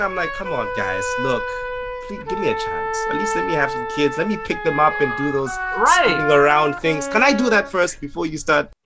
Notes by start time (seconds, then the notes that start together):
0.00 C#5
0.44 B4
2.26 A4
4.50 G#4
5.45 F#4
5.89 F4
6.82 C#4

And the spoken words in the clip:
I'm like, come on, guys, look, please give me a chance. At least let me have some kids. Let me pick them up and do those Right. spinning around things. Can I do that first before you start